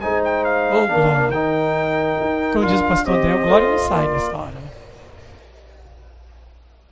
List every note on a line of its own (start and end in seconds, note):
0.00 0.88 G#3
0.00 0.87 D#4
0.00 0.88 C5
0.00 0.22 G#5
0.24 0.44 G5
0.44 1.30 F5
0.87 1.28 A#3
0.87 1.31 D4
0.87 3.03 A#4
1.28 2.15 D#3
1.28 2.61 D#4
1.28 2.61 G5
2.20 2.63 D#4
2.61 3.05 D4
2.61 3.04 F4
2.61 3.05 F5
3.03 3.46 C4
3.03 3.48 G4
3.03 3.90 C5
3.03 3.92 D#5
3.46 3.90 A3
3.46 4.35 F4
3.90 4.34 A#3
3.90 4.37 A#4
3.90 4.39 D5